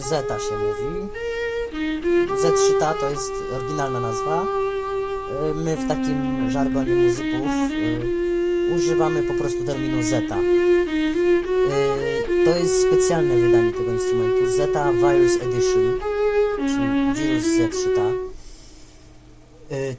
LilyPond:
\new Staff \with { instrumentName = "viola" } { \time 4/4 \tempo 4 = 105 gis'2 ais'4 dis'8 f'8 | g'4 gis'8 g'2~ g'8~ | g'2 c'2 | f'8 dis'8 cis'8 dis'8 f'2~ |
f'4 dis'4 f'4 dis'8 f'8 | fis'8 gis'8 ais'8 f'8 fis'4 f'4 | fis'2 f'4 fis'4 | gis'4 cis'4 dis'8 e'8 fis'4 | }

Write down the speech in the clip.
Zeta się mówi. Z3Ta to jest oryginalna nazwa. My w takim żargonie muzyków używamy po prostu terminu Zeta. To jest specjalne wydanie tego instrumentu. Zeta Virus Edition, czyli wirus Z3Ta. Y,